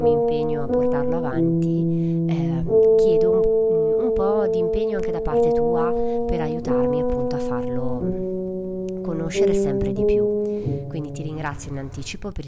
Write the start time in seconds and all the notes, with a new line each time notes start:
0.00 A#3
0.68 B3
1.32 E3
2.68 A3
5.29 A#3
6.66 B3
8.00 F#3
9.34 G3
9.95 G#3
10.65 C#3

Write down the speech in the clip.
mi impegno a portarlo avanti, eh, chiedo un, un po' di impegno anche da parte tua per aiutarmi appunto a farlo conoscere sempre di più. Quindi ti ringrazio in anticipo per